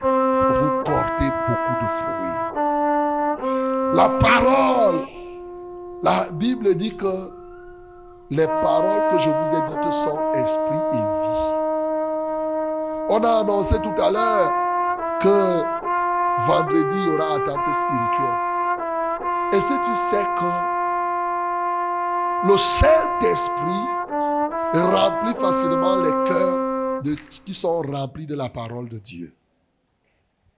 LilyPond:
\new Staff \with { instrumentName = "trombone" } { \time 4/4 \tempo 4 = 71 c'4 e'2 d'4 | c'2 f'2~ | f'2 dis'4. d'8 | dis'1~ |
dis'8. f'4 e'4 f'4 g'16~ | g'8. f'4. e'8 f'4~ f'16~ | f'1~ | f'8 d'8 e'4 c'2 | }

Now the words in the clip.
vous portez beaucoup de fruits. La parole, la Bible dit que les paroles que je vous ai dites sont esprit et vie. On a annoncé tout à l'heure que vendredi, il y aura attente spirituelle. Et si tu sais que le Saint-Esprit remplit facilement les cœurs de, qui sont remplis de la parole de Dieu.